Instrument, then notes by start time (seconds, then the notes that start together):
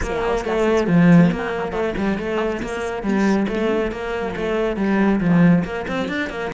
cello
0.02 A#3
0.44 A3
0.87 F3
1.31 A#3
1.72 A3
1.97 G3
2.18 A3
2.62 A#3
3.02 G3
3.48 A3
3.91 A#3
4.35 A3
4.76 G3
5.20 F3
5.64 A#3
5.87 C4
6.08 D4
6.29 A#3